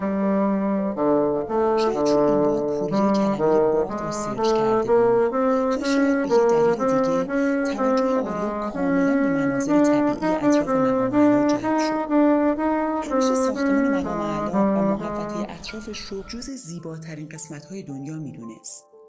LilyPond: \new Staff \with { instrumentName = "bassoon" } { \time 4/4 \tempo 4 = 124 g2 d4 a4 | d2 g4 dis4 | gis4 a4 ais4 c'4 | cis'4 ais4 c'4 cis'4 |
c'4 gis4 cis'2 | d'4 dis'8 d'8 c'4 d'4 | dis'4 d'4 dis'4 c'4 | cis'4 gis4 g4 gis4 | }